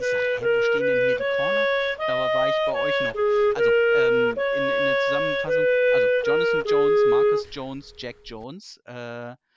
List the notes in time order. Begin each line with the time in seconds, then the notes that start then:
0.00 B4
0.41 A#4
0.80 B4
1.19 C#5
1.98 D#5
2.72 C#5
3.14 G#4
3.56 A#4
4.36 C#5
5.47 B4
6.23 A#4
6.64 G#4